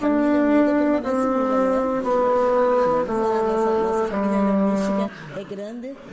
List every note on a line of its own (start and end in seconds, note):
0.00 1.02 D4
1.03 2.03 C4
2.03 3.05 B3
3.06 4.08 A3
4.11 5.08 G3